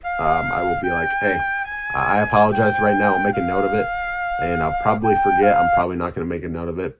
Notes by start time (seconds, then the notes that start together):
0.03 F5
0.83 G5
1.64 G#5
2.51 G5
3.32 F5
5.02 G5
5.42 F5